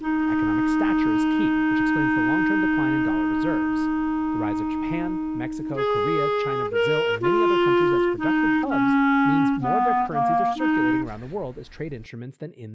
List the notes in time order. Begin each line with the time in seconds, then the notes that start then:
0.00 D#4
5.74 G#4
6.71 A#4
7.20 F4
8.16 D#4
8.66 C#4
9.60 B3
10.11 A#3
10.56 D#4